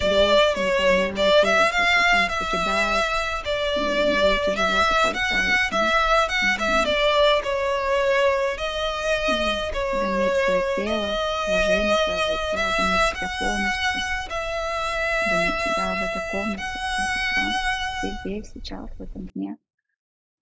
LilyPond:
\new Staff \with { instrumentName = "violin" } { \time 4/4 \tempo 4 = 105 d''4 cis''4 d''8 e''8 f''4 | e''2 d''2 | e''4 fis''4 e''4 fis''8 e''8 | d''4 cis''2 dis''4~ |
dis''4 cis''2 dis''4~ | dis''2 e''4 fis''4~ | fis''4 e''2.~ | e''4 fis''2. | }